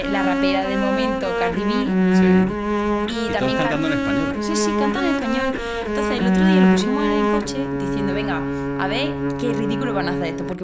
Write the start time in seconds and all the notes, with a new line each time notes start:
0.02 C#4
0.62 C4
1.22 A#3
1.55 G#3
1.86 F#3
2.47 G#3
3.09 A#3
3.40 C4
3.73 C#4
4.34 G#3
4.94 C#4
5.22 C4
5.56 A#3
5.86 G#3
6.20 F#3
6.80 G#3
7.43 C#3